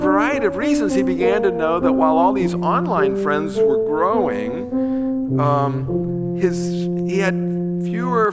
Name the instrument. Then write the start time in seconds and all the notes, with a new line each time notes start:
tuba
0.00 D4
0.32 C#4
0.60 D4
0.89 C4
1.20 A#3
1.80 C4
2.39 F3
2.97 G3
3.54 A3
4.12 B3
4.71 C4
5.28 C3
5.88 F3